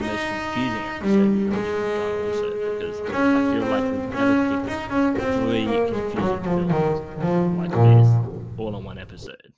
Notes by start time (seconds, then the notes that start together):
0.00 D#4
1.01 G3
1.54 G#3
3.12 C#4
3.60 C4
4.13 C#4
4.67 D#4
4.89 C#4
5.18 C4
5.66 A#3
5.92 G#3
6.20 F#3
6.44 F3
6.70 D#3
7.21 F3
7.74 A#2